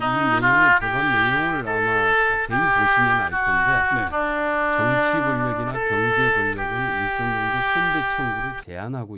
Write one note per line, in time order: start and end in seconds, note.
0.00 0.41 D#4
0.41 0.80 F4
0.80 1.62 G4
1.66 2.48 A4
2.50 3.30 G4
3.30 4.10 F#4
4.10 5.73 D4
5.73 6.55 A4
6.56 8.62 G4